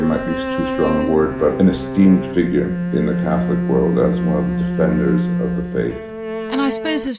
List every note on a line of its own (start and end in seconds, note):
0.00 1.17 C4
1.17 2.34 C3
2.39 5.89 F3
5.89 7.07 A3